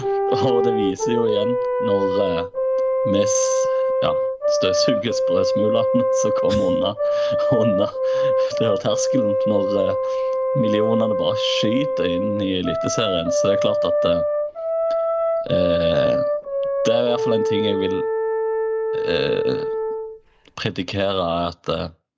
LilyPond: \new Staff \with { instrumentName = "horn" } { \time 4/4 \tempo 4 = 95 g'4. a'8 b'2 | c''2. d''4 | c''2. d''4~ | d''8 c''4 d''8 c''2~ |
c''1 | e''4 d''2 e''4~ | e''8 d''4. cis''4 a'4~ | a'1 | }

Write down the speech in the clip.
Og det viser jo igjen når eh, vi ja, støvsuger sprøsmulene som kom unna, unna terskelen når eh, millionene bare skyter inn i Eliteserien. Så det er klart at eh, eh Det er i hvert fall en ting jeg vil eh, predikere, at eh,